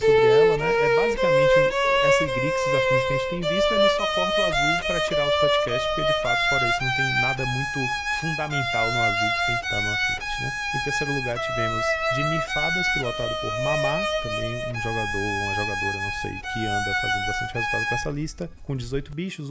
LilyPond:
\new Staff \with { instrumentName = "violin" } { \time 4/4 \tempo 4 = 106 a'4 ais'4 c''4 cis''4 | c''2 d''4 dis''4 | f''8 dis''8 d''4 dis''4 f''4 | g''4 gis''2 f''4~ |
f''4 fis''4 gis''2 | e''2 fis''4 dis''4~ | dis''2 gis''2~ | gis''4 fis''2 gis''4 | }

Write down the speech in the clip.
sobre ela, né? É basicamente um, essa Grixis Affinity que a gente tem visto, ele só corta o azul para tirar os Totcast, porque de fato, fora isso, não tem nada muito fundamental no azul que tem que estar no Affinity, né? Em terceiro lugar, tivemos Dimir Fadas, pilotado por Mamá, também um jogador, uma jogadora, não sei, que anda fazendo bastante resultado com essa lista, com 18 bichos,